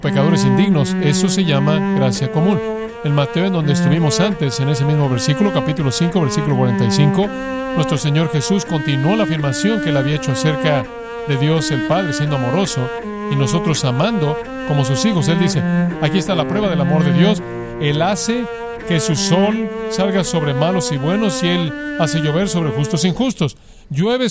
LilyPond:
\new Staff \with { instrumentName = "cello" } { \time 4/4 \tempo 4 = 83 g4 fis4 g4 a4 | ais4 f8 a8 ais4 c'4 | ais8 gis8 g4 c'4 ais4 | dis'4 d'4 c'4 ais4 |
dis'8 d'8 c'8 ais8 gis4 ais4 | c'4 g8 f8 dis8 c8 f4 | ais,4 ais4 a8 g8 a4 | b4 c'4 d'4 a4 | }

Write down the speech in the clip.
pecadores indignos. Eso se llama gracia común. En Mateo, en donde estuvimos antes, en ese mismo versículo, capítulo 5, versículo 45, nuestro Señor Jesús continuó la afirmación que Él había hecho acerca de Dios el Padre siendo amoroso y nosotros amando como sus hijos. Él dice, aquí está la prueba del amor de Dios. Él hace que su sol salga sobre malos y buenos y Él hace llover sobre justos e injustos. Llueve